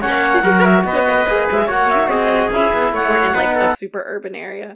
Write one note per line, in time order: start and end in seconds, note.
0.00 0.43 A#3
0.00 0.43 C#4
0.00 0.42 C#5
0.00 0.62 F#5
0.43 0.83 F#3
0.43 1.27 F#4
0.43 0.84 A#4
0.62 0.83 E5
0.83 1.25 B3
0.83 1.65 B4
0.83 1.47 D#5
1.28 1.49 A#3
1.28 1.68 G#4
1.51 1.68 G#3
1.51 1.69 E5
1.65 2.07 A#3
1.65 2.51 F#4
1.65 2.07 C#5
1.65 1.89 F#5
1.89 2.08 E5
2.07 2.49 C4
2.07 2.93 G#4
2.07 2.49 D#5
2.50 2.71 C#4
2.50 3.34 E4
2.50 2.94 E5
2.72 2.92 B3
2.92 3.33 A3
2.92 3.34 C#5
2.92 3.75 F#5
3.34 3.75 B3
3.34 3.75 D#4
3.34 3.55 B4
3.55 3.75 A4